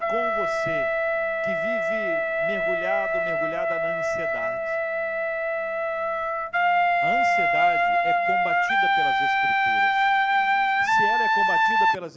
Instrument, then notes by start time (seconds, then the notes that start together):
trumpet
0.00 E5
6.52 F5
8.68 G5
10.86 A5